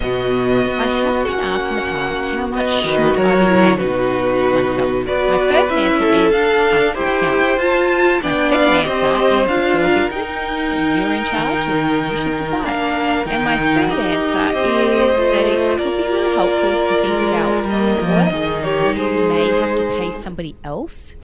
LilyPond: <<
  \new Staff \with { instrumentName = "violin" } { \time 4/4 \tempo 4 = 95 dis''2 fis''2 | dis''4 cis''4 b'2 | d''4 e''4 f''4 g''4 | a''4 g''8 f''8 dis''4 f''4 |
g''1 | f''4 g''4 dis''2~ | dis''4 d''2. | dis''4. cis''8 c''2 | }
  \new Staff \with { instrumentName = "violin" } { \time 4/4 fis'1~ | fis'8 b'8 ais'4 fis'2 | b'4. a'4. c''4~ | c''4 d''4 c''4. ais'8~ |
ais'1~ | ais'2. c''4~ | c''4 ais'2.~ | ais'4 gis'8 g'8 gis'2 | }
  \new Staff \with { instrumentName = "viola" } { \time 4/4 b2 cis'2 | b8 fis'4 e'8 dis'2 | fis'4 e'4 d'4 g'4 | f'4 d'4 g'4 f'4 |
dis'1 | d'4 dis'4 g'2 | f'1 | ais4 dis'2. | }
  \new Staff \with { instrumentName = "cello" } { \time 4/4 b,4 b4 ais2 | b8 dis8 fis4 b,2 | b4 cis'4 d'4 e'4 | f'4 b4 c'4 d'4 |
dis'2 dis2 | ais4 dis4 dis'4 c'4 | a4 ais2 gis4 | g8 f8 dis4 gis2 | }
>>